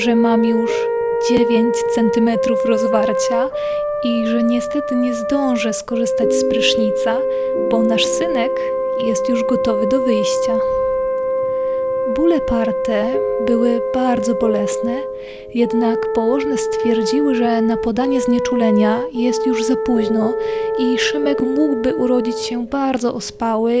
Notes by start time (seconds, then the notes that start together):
0.00 A#4
2.33 C5
3.51 D5
5.89 C5
15.59 A4
17.94 B4
19.14 A4